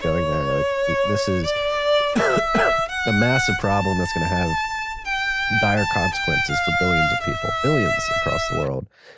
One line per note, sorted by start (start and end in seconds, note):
0.00 1.43 C#5
1.43 2.15 D5
2.17 2.88 E5
2.88 3.60 F#5
3.63 5.04 A5
5.04 5.76 G5
5.76 6.12 A5
6.12 6.48 G5
6.48 7.20 F5
7.20 8.65 E5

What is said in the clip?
going there. Like this is a massive problem that's going to have dire consequences for billions of people, billions across the world.